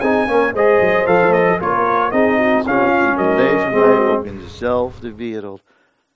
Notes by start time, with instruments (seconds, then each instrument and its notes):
0.00 tuba C4, trombone D#4, horn G#4, trumpet G#5
0.27 tuba A#3, trombone C#4, horn A#4
0.53 tuba G#3, trombone G#4, horn C5, trumpet D#5
0.80 tuba F#3
1.06 tuba F3, trombone A4, trumpet F5
1.32 trumpet D#5
1.59 tuba A#3, trombone F4, horn A#4, trumpet C#5
2.11 tuba C4, trombone D#4, horn G#4, trumpet D#5
2.38 horn F#4
2.65 tuba C#4, trombone C#4, horn F4, trumpet F5
3.16 tuba F#3, horn A#4, trumpet D#5
3.70 tuba G#3, trombone C4, horn G#4
3.95 horn F#4